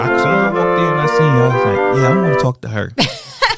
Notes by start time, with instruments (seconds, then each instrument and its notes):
0.00 bassoon A3, clarinet F4, trumpet F5
0.06 trombone C4
0.26 bassoon G3, clarinet G4
0.50 bassoon F3, trombone F4, clarinet A4, trumpet D5
1.01 bassoon A#3, clarinet A#4
1.49 bassoon B3, clarinet G4, trumpet G5
1.74 trombone D4, trumpet F5
1.95 bassoon C4, trombone E4, trumpet E5
2.22 bassoon B3, trumpet D5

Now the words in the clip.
I, as soon as I walked in and I seen you, I was like, "Yeah, I want to talk to her.